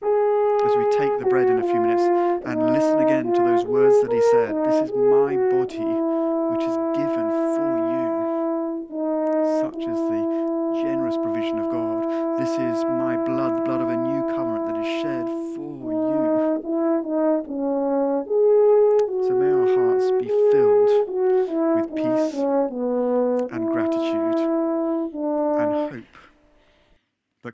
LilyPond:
\new Staff \with { instrumentName = "horn" } { \time 4/4 \tempo 4 = 74 gis'4. fis'8 f'4 dis'4 | f'8 gis'8 ais'8 dis'8 gis'8 fis'8 e'4~ | e'2. dis'4 | e'1~ |
e'2.~ e'8 dis'8~ | dis'8 e'8 dis'8 cis'4 gis'4 fis'8~ | fis'4 gis'4 fis'8 e'8 dis'8 cis'8 | b4 e'2 d'4 | }